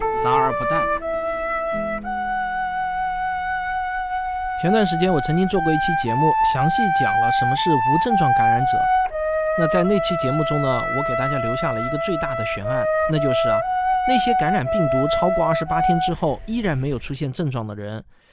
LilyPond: \new Staff \with { instrumentName = "flute" } { \time 4/4 \tempo 4 = 119 a'4 d''4 e''2 | fis''1~ | fis''2. g''4 | a''4 g''2 a''4 |
g''4 fis''4 dis''4. e''8~ | e''1~ | e''4 dis''4 e''4 fis''4~ | fis''4 e''2 fis''4 | }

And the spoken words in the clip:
杂而不淡。前段时间我曾经做过一期节目，详细讲了什么是无症状感染者。那在那期节目中呢，我给大家留下了一个最大的悬案，那就是啊，那些感染病毒超过二十八天之后依然没有出现症状的人，